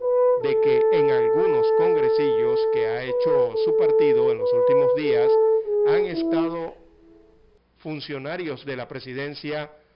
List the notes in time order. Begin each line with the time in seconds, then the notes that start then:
0.00 B4
0.40 A4
3.06 B4
3.51 A4
4.38 B4
5.01 A4
5.64 G#4
6.12 E4